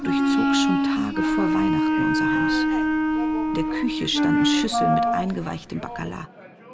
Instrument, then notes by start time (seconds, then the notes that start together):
clarinet
0.00 C#4
1.11 D#4
4.11 D4
4.68 A#3